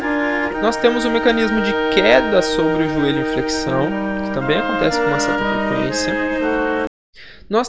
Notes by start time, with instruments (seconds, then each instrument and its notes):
0.00 bassoon D4, cello F4, oboe A#4, clarinet G#5
0.52 bassoon D#4, cello D#4, clarinet G5
1.54 bassoon D#3
3.64 bassoon F3
3.89 bassoon G3
4.39 bassoon G#3, oboe C5, clarinet F5
4.88 bassoon A#3, cello D4, oboe A#4
5.12 bassoon G#3
5.37 bassoon G3, cello D#4, clarinet D#5
5.86 bassoon G#3, oboe G#4, clarinet C5
6.39 bassoon A3, oboe F#4